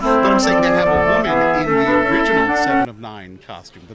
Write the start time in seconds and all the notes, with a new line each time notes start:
0.00 A3 C4 E4 C5
0.21 G3
0.41 F3 A4 D5
0.63 G#4
0.84 B3 A4
1.04 A3
1.22 E3 B3 G#4 E5
1.64 A3 C#4 A4
1.83 B3 D4
2.03 C#4 E4
2.27 A3 C#4
2.45 D4 F#5
2.64 C#4